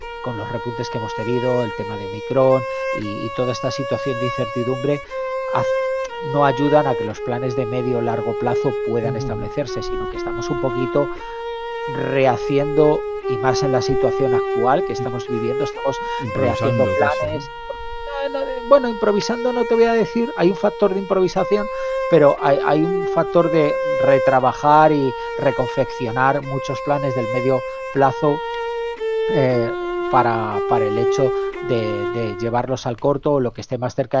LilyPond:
\new Staff \with { instrumentName = "violin" } { \time 4/4 \tempo 4 = 59 ais'2~ ais'8 c''8 cis''4~ | cis''4 c''4 ais'4 gis'4~ | gis'4. fis'8 f'4 ais'4 | gis'4 g'2 gis'8 ais'8 |
c''4 ais'2.~ | ais'4 c''4 g'4 c''4 | ais'2 c''4. ais'8~ | ais'8 a'8 f'4 g'4 f'4 | }